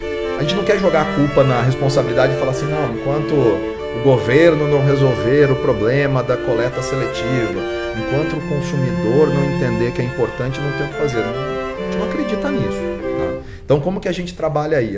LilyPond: <<
  \new Staff \with { instrumentName = "violin" } { \time 4/4 \tempo 4 = 143 d''2 e''2 | d''2. cis''4~ | cis''4 d''2.~ | d''1 |
e''4 f''4 g''2 | a''1~ | a''4 g''4 f''4 e''4 | d''2. c''4 | }
  \new Staff \with { instrumentName = "violin" } { \time 4/4 a'4 d''2 cis''4 | a'2 g'4 a'4~ | a'1~ | a'2.~ a'8 b'8 |
c''2 d''4 c''4~ | c''1~ | c''2~ c''8 d''4 c''8~ | c''2 b'4 g'4 | }
  \new Staff \with { instrumentName = "viola" } { \time 4/4 f'2 ais'4 a'8 g'8 | f'2 e'8 d'8 e'4~ | e'4 fis'2.~ | fis'2. f'4 |
g'4 f'2 e'4 | f'1~ | f'4 g'4 a'8 g'4. | a'4 g'4. f'8 e'4 | }
  \new Staff \with { instrumentName = "cello" } { \time 4/4 d'8 c'8 ais8 a8 g4 a4 | d4 d'8 c'8 ais4 a4~ | a4 d2.~ | d2. d'4 |
c'8 ais8 a4 ais4 c'4 | f1 | f'4 e'4 a8 b8 c'4 | fis4 g2 c4 | }
>>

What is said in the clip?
A gente não quer jogar a culpa na responsabilidade e falar assim, não, enquanto o governo não resolver o problema da coleta seletiva, enquanto o consumidor não entender que é importante, não tem o que fazer. A gente não acredita nisso. Tá? Então, como que a gente trabalha aí?